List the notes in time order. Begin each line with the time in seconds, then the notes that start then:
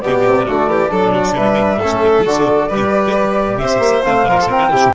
0.00 B2 B3 G4 D5
0.25 C3
0.47 D3 A3 F#4
0.67 E3 G4
0.88 F#3 D4 A4
1.13 F#4
1.34 G3 B4 E5
1.79 A3 C#4 A4
2.25 D3 F#4 D5
2.68 G3 G4 B4
3.58 C4 C5 E5
3.79 A#3
4.02 A3 C4 F5
4.27 F3 F4 A#4
4.40 A4
4.47 C4 A#4 G5
4.70 C3 E4 G4